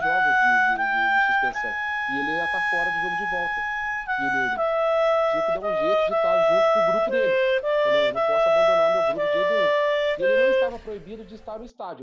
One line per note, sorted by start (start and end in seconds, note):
0.00 0.76 F#5
0.76 1.53 G5
1.53 4.06 G#5
4.06 4.56 F#5
4.56 5.58 E5
5.61 6.10 D#5
6.10 7.09 E5
7.09 7.60 C5
7.62 8.13 D5
8.14 9.15 E5
9.16 10.17 D5
10.19 10.70 C5